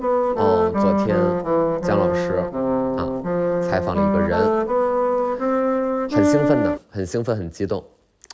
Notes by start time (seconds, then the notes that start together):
0.00 B3
0.34 A3
0.73 G3
1.07 F3
1.43 E3
1.81 F3
2.51 C3
3.23 F3
3.93 G3
4.30 A3
4.66 B3
5.38 C4
6.09 D4